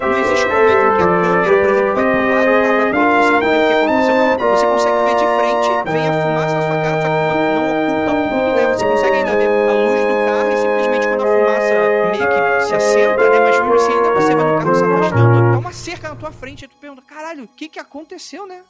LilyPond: <<
  \new Staff \with { instrumentName = "trumpet" } { \time 4/4 \tempo 4 = 123 e''2 d''2 | dis''2 f''4 g''4 | a''4 ais''2. | g''1~ |
g''2 ais''4 gis''4~ | gis''2. dis''4~ | dis''4 f''4 dis''4 f''4 | cis''2 c''4 ais'4 | }
  \new Staff \with { instrumentName = "horn" } { \time 4/4 c''2. b'4 | c''2 ais'2 | c''4 d''2. | ais'1~ |
ais'4 c''4 cis''4 c''4~ | c''1~ | c''4 cis''4 c''2 | ais'2 a'4 f'4 | }
  \new Staff \with { instrumentName = "trombone" } { \time 4/4 g'4 a'2 g'4~ | g'4 gis'4 f'4 dis'4~ | dis'4 f'2. | dis'1~ |
dis'1~ | dis'2. gis'4~ | gis'2. f'4~ | f'4 fis'8 dis'8 c'8 cis'16 dis'16 cis'4 | }
  \new Staff \with { instrumentName = "tuba" } { \time 4/4 c'8 b8 a8 g8 f4 g4 | c'2 d'4 dis'4 | c'4 ais2. | dis2. dis'4~ |
dis'8 d'8 c'8 ais8 gis8 g8 gis4~ | gis1~ | gis4 cis'4 gis4 a4 | ais4 dis4 f4 ais,4 | }
>>